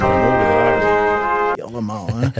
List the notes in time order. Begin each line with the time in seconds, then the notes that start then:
0.00 C4 D#4 G4 C5
0.39 A#3
0.77 G#3 G#4
1.21 F4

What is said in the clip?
met hun ogen draaien en zeg, wat zegt die allemaal?